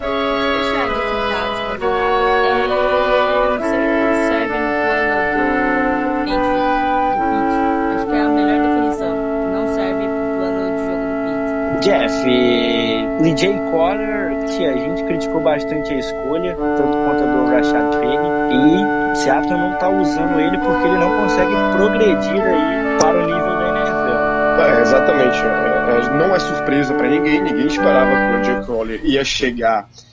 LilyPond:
<<
  \new Staff \with { instrumentName = "flute" } { \time 4/4 \tempo 4 = 67 e''2 fis''4 d''4 | e''4 fis''2 g''4~ | g''4 fis''4 e''2~ | e''1~ |
e''2~ e''8 fis''4.~ | fis''1 | e''4. d''2~ d''8~ | d''2 a'4 b'4 | }
  \new Staff \with { instrumentName = "oboe" } { \time 4/4 cis''4 b'4 cis''4 b'4 | a'2. b'4 | a'1~ | a'1~ |
a'1~ | a'2. b'4~ | b'4 a'4 fis'2~ | fis'2. g'4 | }
  \new Staff \with { instrumentName = "clarinet" } { \time 4/4 gis'2 fis'2 | e'4 d'2. | e'4 d'4 cis'2~ | cis'1~ |
cis'2~ cis'8 d'4.~ | d'1~ | d'4 cis'4 a2~ | a2 d'2 | }
  \new Staff \with { instrumentName = "bassoon" } { \time 4/4 cis'4 gis4 ais4 b4 | cis'4 d'4 c'4 b4 | cis'4 d'4 a2~ | a1~ |
a2~ a8 d4.~ | d2 d'8 cis'8 b8 a8 | g4 a4 d2~ | d2. g4 | }
>>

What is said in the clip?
Vou te deixar ali sentado sem fazer nada. É. Não sei, não serve no plano do. do Pete. Acho que é a melhor definição. Não serve pro plano de jogo do Pete. Jeff, LJ Collar, que a gente criticou bastante a escolha, tanto quanto a do Rashad Penny, e Seattle não tá usando ele porque ele não consegue progredir aí para o nível da NFL. É, exatamente. É, é, não é surpresa para ninguém, ninguém esperava que o LJ Collar ia chegar